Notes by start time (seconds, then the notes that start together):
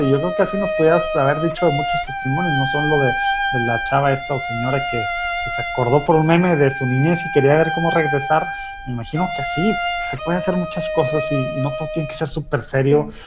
0.00 D#5
1.56 F5
2.06 G5
4.05 F5
6.09 G5
9.14 F5
10.17 D#5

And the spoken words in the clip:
Y yo creo que así nos pudieras haber dicho muchos testimonios, no solo de, de la chava esta o señora que, que se acordó por un meme de su niñez y quería ver cómo regresar. Me imagino que así se puede hacer muchas cosas y, no todo tiene que ser súper serio